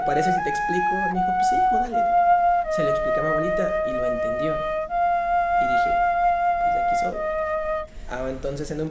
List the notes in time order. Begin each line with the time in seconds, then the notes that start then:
0.00 F#5
0.37 G#5
1.12 F#5
1.91 F5
2.64 D#5
4.88 F5
7.11 D#5